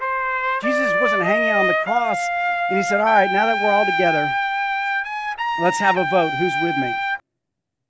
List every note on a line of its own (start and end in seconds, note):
0.00 0.61 C5
0.62 1.23 D5
1.24 1.85 D#5
1.86 3.05 F5
3.05 5.04 G5
5.04 5.35 G#5
5.37 5.96 A#5
5.96 7.18 G5